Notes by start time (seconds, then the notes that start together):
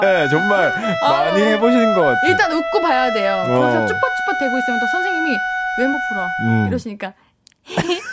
0.03 F#5
0.81 E5
1.21 D5
1.60 E5
2.00 F#5
2.41 E5
3.60 F#5